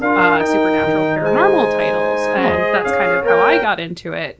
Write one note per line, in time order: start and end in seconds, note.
0.00 0.40 D4
0.00 0.38 F4
0.00 1.20 A#4
0.00 0.39 F5
0.38 2.41 D#4
0.38 0.80 D#4
0.38 1.20 G5
0.83 1.20 D#3
1.20 2.82 G#3
1.20 2.82 C5
1.20 2.41 G#5
2.41 3.23 G#4
2.41 2.81 D#5
2.82 3.23 C#4
2.82 3.63 C#5
2.82 3.24 F5
3.23 3.63 A#3
3.23 3.64 A#4
3.23 3.64 G5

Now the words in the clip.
uh, supernatural paranormal titles, and that's kind of how I got into it.